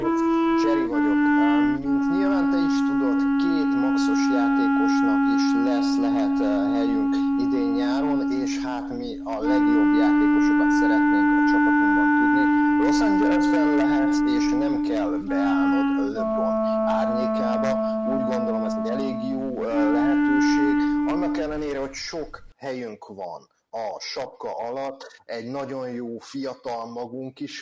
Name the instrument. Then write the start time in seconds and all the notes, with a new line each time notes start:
clarinet
0.00 E4
0.88 D4
1.79 C#4
9.40 D4
15.24 C#4
16.12 A3
19.70 D4